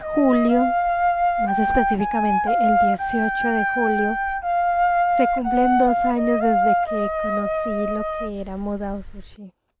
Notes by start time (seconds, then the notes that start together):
0.00 D#5
0.48 F5
1.46 G5
1.98 G#5
2.46 F5
2.98 G5
4.42 F5
5.42 F#5
5.87 F5
6.15 D#5
6.40 F5
6.86 D#5